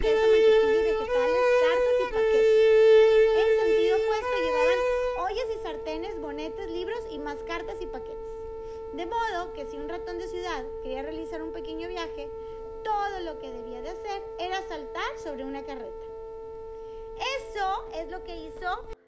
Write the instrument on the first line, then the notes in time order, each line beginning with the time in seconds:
violin
0.02 A4
1.07 B4
2.11 A4
4.21 B4
5.26 A4